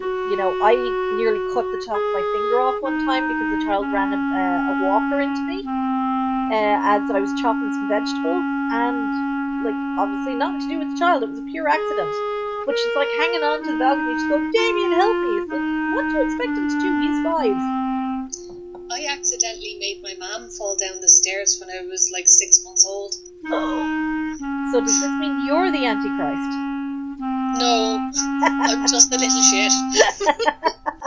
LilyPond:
\new Staff \with { instrumentName = "clarinet" } { \time 4/4 \tempo 4 = 64 fis'2 gis'4 dis'4 | cis'2 c'4 cis'4~ | cis'1~ | cis'8 gis'4 ais'4 dis'4 f'8~ |
f'8 dis'4 d'4 c'4 f'8~ | f'1~ | f'4 dis'4 cis'2~ | cis'4 c'4 cis'4 c'4 | }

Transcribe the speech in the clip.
you know, I nearly cut the top of my finger off one time because the child ran a, uh, a walker into me uh, as I was chopping some vegetables. And, like, obviously nothing to do with the child. It was a pure accident. But she's, like, hanging on to the balcony. She's going, Damien, help me. It's like, what do you expect him to do? He's five. I accidentally made my mom fall down the stairs when I was like six months old. so does this mean you're the Antichrist? No, I'm just a little shit.